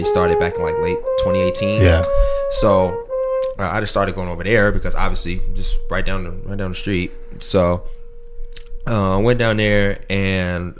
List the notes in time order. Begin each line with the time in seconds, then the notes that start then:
0.01 G#4
0.51 A#4
1.03 C5
1.54 C#5
2.55 C5
2.80 A#4
3.08 C5
3.57 A#4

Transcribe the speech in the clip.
he started back in like late 2018. Yeah. So uh, I just started going over there because obviously just right down the right down the street. So uh, went down there and